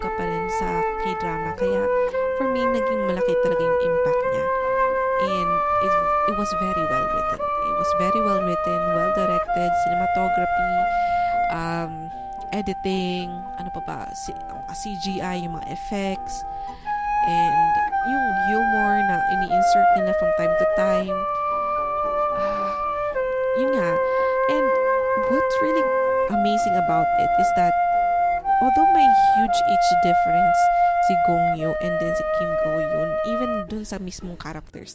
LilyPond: \new Staff \with { instrumentName = "flute" } { \time 4/4 \tempo 4 = 57 a'4. b'8 c''4 b'4 | c''4 d''4 dis''4 d''4 | dis''4 f''2 g''4~ | g''1 |
gis''4 g''4. f''8 dis''4 | d''2 c''2~ | c''4 f''2 g''4 | f''2 dis''2 | }